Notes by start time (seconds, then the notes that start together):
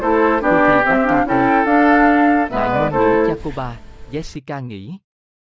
0.00 A3 E4 A4 C5
0.39 B3 D4 G4 D5
0.84 C4 E5
1.04 D4 F5
1.24 C#4 E4 A4 G5
1.64 D4 F5
2.48 G#3 B3 B4 E5
2.71 D5
2.91 A3 E4 A4 C5